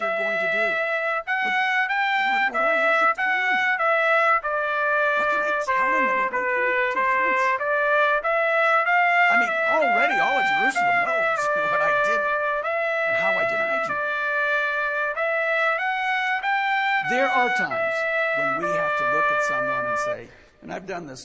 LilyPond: \new Staff \with { instrumentName = "trumpet" } { \time 4/4 \tempo 4 = 95 e''2 fis''4 g''4 | e''4 fis''4 e''4 d''4~ | d''4 c''4 b'4 c''4 | d''4 e''4 f''4 e''8 f''8 |
g''4 f''8 e''8 d''2 | e''2 d''2 | e''4 fis''4 g''4 fis''4 | e''4. d''2~ d''8 | }